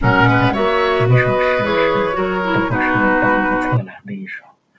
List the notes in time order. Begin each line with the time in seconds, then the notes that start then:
0.01 F#3 C#4 A#4 F#5
0.24 G#3 B4
0.52 A#3 F#4 C#5 E5
1.08 B3 B4 D#5
1.61 E3 G#4 C#5
2.13 F#3 F#4 A#4
2.44 E4
2.69 B2 D#4 F#4 B4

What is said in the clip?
今天的第一首诗是德国诗人保罗·策兰的一首